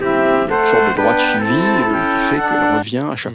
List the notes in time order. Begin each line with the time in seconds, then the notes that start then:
0.00 C4 E4 G4 E5
0.46 A3 A4 C5 F#5
0.93 B3 D4 B4 G5
1.39 C4 E4 A4 A5
1.89 C#4 G5
2.36 D4 F#5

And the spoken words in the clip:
il y a une sorte de droit de suivi qui fait qu'elle revient à chaque